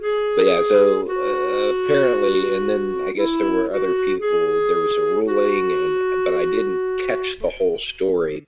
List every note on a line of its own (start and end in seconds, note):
0.00 1.05 G#4
1.06 3.15 F#4
3.15 3.68 E4
3.69 4.18 F#4
4.18 5.23 G#4
5.24 7.35 F#4